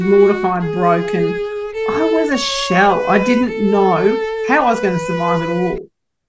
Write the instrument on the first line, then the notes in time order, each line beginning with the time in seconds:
violin
0.00 F#4
0.61 G#4
1.73 A4
2.31 C#5
2.88 B4
3.47 A4
4.60 B4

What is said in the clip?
mortified, broken. I was a shell. I didn't know how I was going to survive at all.